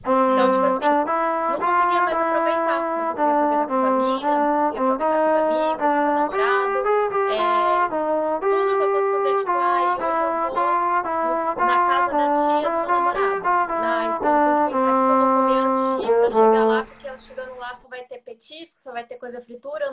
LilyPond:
\new Staff \with { instrumentName = "trombone" } { \time 4/4 \tempo 4 = 114 c'4. d'8 e'4 f'4 | e'2 d'4 c'4 | d'4 c'8 dis'4. d'4 | g'4 gis'8 g'8 f'4 dis'4 |
g'2 f'4 e'4 | f'4 e'4 f'4 d'4 | e'8 f'8 g'8 f'8 e'4 d'4 | c'2~ c'8 ais8 a4 | }